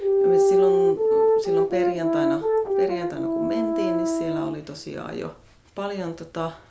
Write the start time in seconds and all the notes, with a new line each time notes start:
0.00 G4
0.96 A4
1.44 G4
1.70 F4
1.94 E4
2.41 A4
2.66 G4
2.88 F4
3.14 E4